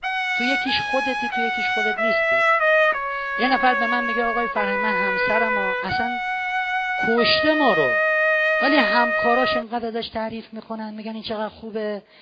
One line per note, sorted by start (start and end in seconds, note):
0.02 0.66 F#5
0.66 1.31 G#5
1.31 1.97 F#5
1.97 2.60 E5
2.60 2.92 D#5
2.93 4.55 C#5
4.55 5.85 B4
5.88 7.17 F#5
7.17 9.61 D#5